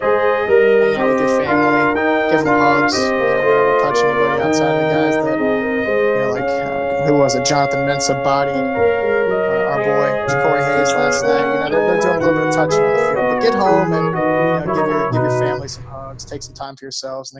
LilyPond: <<
  \new Staff \with { instrumentName = "trumpet" } { \time 4/4 \tempo 4 = 123 dis''2. f''4 | g''4 f''4 dis''2 | d''4 g''4.~ g''16 dis''4~ dis''16~ | dis''4 f''2.~ |
f''2. dis''4~ | dis''4 f''2 fis''4 | gis''4 fis''4 e''4 dis''8 cis''8 | b'8 cis''8 dis''4 cis''4 b'4 | }
  \new Staff \with { instrumentName = "horn" } { \time 4/4 c''4 ais'4 c''4 ais'4~ | ais'2 c''2 | ais'2. gis'8 ais'8 | c''4 cis''2.~ |
cis''1 | c''4 cis''2. | b'2.~ b'8 ais'8 | gis'8 ais'8 b'4 ais'4 fis'4 | }
  \new Staff \with { instrumentName = "trombone" } { \time 4/4 gis'4 ais'4 g'4 f'4 | dis'4 f'4 g'4 f'4~ | f'4 dis'2. | gis'1~ |
gis'2 ais'2 | gis'2. cis'4 | dis'8 e'8 fis'4 gis'4 fis'4 | gis'4 fis'4 e'16 dis'16 e'8 dis'4 | }
  \new Staff \with { instrumentName = "tuba" } { \time 4/4 gis4 g4 c'4 d'4 | dis'4 d'4 c'8 ais8 a4 | ais4 dis4 dis'4 c'4 | gis4 cis'2.~ |
cis'4. c'8 ais8 gis8 fis4 | gis4 cis4 cis'8 b8 ais4 | gis4 dis4 gis8 ais8 b4 | e4 dis8 e8 fis4 b,4 | }
>>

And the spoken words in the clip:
you know, hang out with your family, give them hugs. You know, you haven't been able to touch anybody outside of the guys that, you know, like uh, who was it? Jonathan Mensah bodied uh, our boy Jacori Hayes last night. You know, they're they're doing a little bit of touching on the field, but get home and you know give your give your family some hugs, take some time for yourselves, and